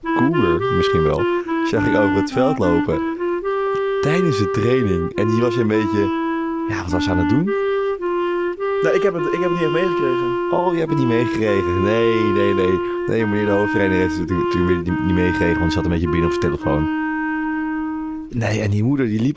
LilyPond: \new Staff \with { instrumentName = "clarinet" } { \time 4/4 \tempo 4 = 105 e'8 f'8 g'4 f'8 e'8 d'4 | c'8 d'8 e'8 f'8 g'2~ | g'4 f'4 e'2 | d'4 g'4 f'4 g'4 |
f'2. e'4 | f'2. dis'4~ | dis'4 f'4 dis'2 | f'4 dis'2. | }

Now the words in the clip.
cougar, misschien wel. Zag ik over het veld lopen tijdens de training. En die was een beetje, ja, wat was ze aan het doen? Nou, ik heb, het, ik heb het niet echt meegekregen. Oh, je hebt het niet meegekregen. Nee, nee, nee. Nee, meneer de hoofdtrainer heeft het weer niet niet meegekregen, want die zat een beetje binnen op zijn telefoon. Nee, en die moeder die liep